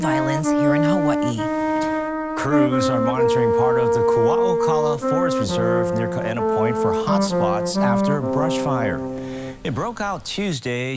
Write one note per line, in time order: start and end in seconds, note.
0.00 0.42 D#4
0.42 1.33 D4
1.37 2.49 D#4
2.49 2.69 D4
2.69 3.15 C4
3.15 4.97 A#3
5.00 5.46 C4
5.47 6.35 F3
6.35 7.04 A3
7.06 7.28 G3
7.28 7.73 F3
7.73 8.18 G3
8.18 9.55 C3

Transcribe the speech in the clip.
violence here in Hawaii. Crews are monitoring part of the Kua'okala Forest Reserve near Kaena Point for hotspots after a brush fire. It broke out Tuesday